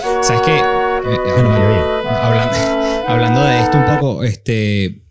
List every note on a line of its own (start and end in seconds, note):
0.00 1.02 A#3
0.00 2.01 F#4
0.00 1.02 C#5
0.00 1.00 F#5
1.02 1.52 B3
1.02 3.52 B4
1.02 2.02 D#5
1.53 2.03 A3
2.01 2.52 G#3
2.01 2.49 B3
2.01 3.02 E5
2.49 3.02 A3
2.49 2.99 C#4
3.02 4.02 B3
3.02 4.02 D#4
3.02 4.02 F#5
3.55 4.02 A4